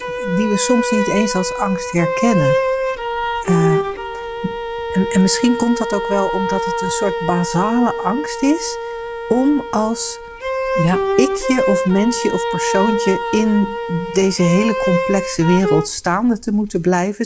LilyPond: \new Staff \with { instrumentName = "violin" } { \time 4/4 \tempo 4 = 121 b'1 | c''2 ais'4 g'4 | ais'1~ | ais'1~ |
ais'1~ | ais'4 c''4 g'4 c''4 | ais'1~ | ais'4 c''2 ais'8 gis'8 | }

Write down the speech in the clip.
die we soms niet eens als angst herkennen. Uh, en, en misschien komt dat ook wel omdat het een soort basale angst is om als ja. ikje of mensje of persoontje in deze hele complexe wereld staande te moeten blijven.